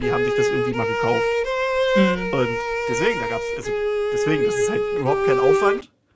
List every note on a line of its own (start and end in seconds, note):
0.01 0.72 G#4
0.72 1.44 A#4
1.44 2.16 C5
2.16 3.60 A#4
3.63 5.05 G#4
5.05 5.77 G4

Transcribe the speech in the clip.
die haben sich das irgendwie mal gekauft. Mhm. Und deswegen, da gab's, also deswegen, das ist halt überhaupt kein Aufwand,